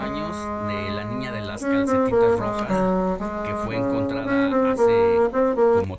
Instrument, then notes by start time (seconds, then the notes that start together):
bassoon
0.00 G#3
1.60 C#4
1.86 C4
2.10 A#3
2.39 G#3
2.68 F#3
3.18 G#3
3.69 C#3
4.24 C#4
4.49 C4
4.76 A#3
5.32 C4
5.55 A#3